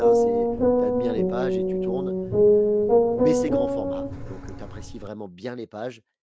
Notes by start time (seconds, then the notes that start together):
0.00 A#3
0.59 B3
1.16 F#3
2.32 G#3
2.88 A#3
3.18 B3
3.49 C#4